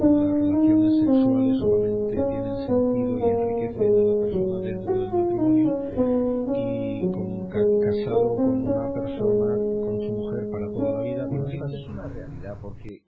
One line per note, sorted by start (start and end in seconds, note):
0.00 0.52 D4
0.52 1.06 D#4
1.06 1.60 C4
1.60 2.14 G#3
2.15 2.68 C#4
2.68 3.20 B3
3.20 3.74 A#3
3.77 4.31 G#3
4.32 4.86 F#3
4.87 5.12 F#4
5.12 5.37 F4
5.37 5.64 D#4
5.64 5.91 C#4
5.96 6.46 B3
6.46 7.00 C#4
7.00 7.53 F#3
7.53 8.07 G#3
8.10 8.37 A#3
8.37 8.64 C4
8.65 9.17 C#4
9.17 10.77 G#3
10.77 11.31 C#4
11.31 11.85 C#3